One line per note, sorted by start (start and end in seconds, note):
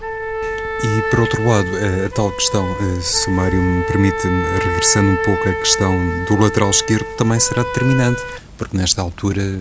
0.00 2.11 A4
2.11 3.12 B4
3.12 7.33 A4
7.35 8.39 B4